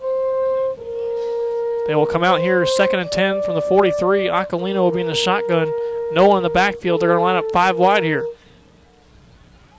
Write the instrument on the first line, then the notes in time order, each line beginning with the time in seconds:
horn
0.00 C5
0.77 A#4
2.24 C5
3.02 D5
4.57 A#4
6.84 A4
7.60 A#4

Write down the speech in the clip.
They will come out here second and 10 from the 43. Aquilino will be in the shotgun. No one in the backfield. They're going to line up five wide here.